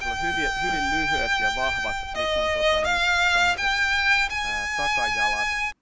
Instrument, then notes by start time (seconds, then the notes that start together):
violin
0.00 G5
2.14 D#5
2.84 F5
3.57 G5
4.29 G#5